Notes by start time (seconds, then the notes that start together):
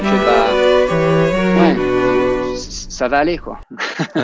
0.00 G3 G4 B4 E5
0.23 A3
0.44 B3 F#4 D5
0.86 E3 G4 C#5
1.31 F#3 F#4 A#4
1.54 E4
1.74 B2 D4 F#4 B4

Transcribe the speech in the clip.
que bah ouais, ça va aller quoi.